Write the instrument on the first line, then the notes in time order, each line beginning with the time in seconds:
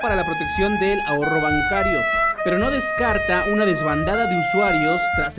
trumpet
0.00 G#5
1.21 F#5
1.75 E5
2.37 D#5
4.13 F5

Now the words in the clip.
para la Protección del Ahorro Bancario, pero no descarta una desbandada de usuarios tras